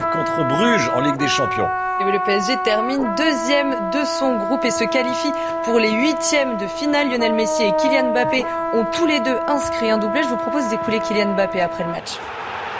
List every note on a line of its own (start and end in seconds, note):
0.00 1.18 E4
1.18 2.98 F#4
3.00 7.18 E4
7.18 8.38 D#4
8.41 11.99 E4